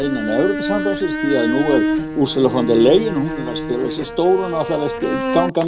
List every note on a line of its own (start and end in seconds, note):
0.00 1.00 D4
1.00 1.98 D#4
1.98 3.98 D#3
4.03 5.01 A#3
5.01 5.50 C4